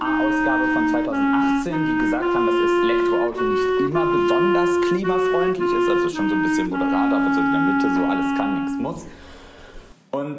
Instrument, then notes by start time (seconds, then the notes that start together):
clarinet
0.00 D#4
1.09 C#4
1.69 D#4
2.19 F4
3.34 F#4
3.91 F4
5.01 F#4
5.56 F4
6.12 D#4
6.70 C#4